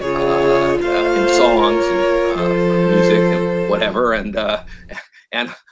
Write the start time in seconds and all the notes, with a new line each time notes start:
0.00 C#3 F4 G#4 C#5
0.81 A3 C5 F5
1.56 A#3 A#4 C#5
2.35 F3 A4 C5